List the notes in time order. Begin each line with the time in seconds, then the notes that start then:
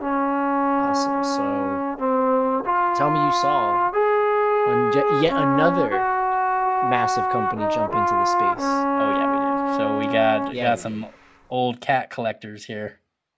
0.00 C#4
1.98 C4
2.65 F4
3.93 G#4
5.28 C#4
5.91 F#4
7.56 D#4
7.91 F4
8.57 C#4